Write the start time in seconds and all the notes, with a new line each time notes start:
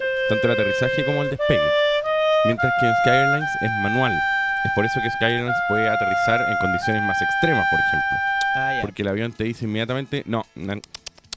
0.00 C5
1.38 D5
2.03 D#5
2.57 F5
3.39 G5
5.46 F5
6.81 G5